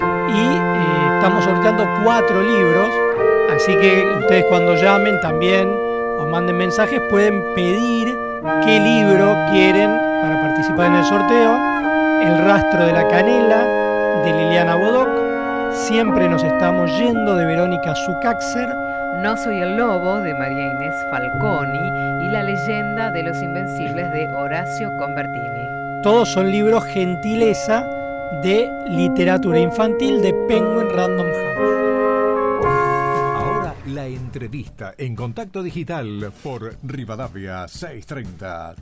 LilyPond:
<<
  \new Staff \with { instrumentName = "trumpet" } { \time 4/4 \tempo 4 = 57 c''2 d''4 dis''4 | f''4 d''2. | g''2~ g''16 gis''4 g''8.~ | g''16 gis''2 fis''4 dis''8.~ |
dis''16 f''2.~ f''8.~ | f''1~ | f''1~ | f''4 dis''4.~ dis''16 cis''4~ cis''16 | }
  \new Staff \with { instrumentName = "horn" } { \time 4/4 a'2 ais'2 | c''4 ais'2.~ | ais'1~ | ais'16 c''2 ais'4 gis'8.~ |
gis'1~ | gis'1~ | gis'1 | ais'2 gis'2 | }
  \new Staff \with { instrumentName = "trombone" } { \time 4/4 f'2. g'4 | f'1 | dis'2~ dis'16 f'4 dis'8.~ | dis'2~ dis'16 cis'4 dis'8.~ |
dis'16 cis'2.~ cis'8.~ | cis'1~ | cis'1~ | cis'2 c'4 f'4 | }
  \new Staff \with { instrumentName = "tuba" } { \time 4/4 f2 ais4 a8 g8 | a4 ais2. | dis4 dis'4~ dis'16 d'4 dis'8.~ | dis'16 gis2 ais4 c'8.~ |
c'16 cis'2.~ cis'8.~ | cis'16 cis2.~ cis8.~ | cis2 cis'4. c'8 | ais8 gis8 fis4 gis4 cis4 | }
>>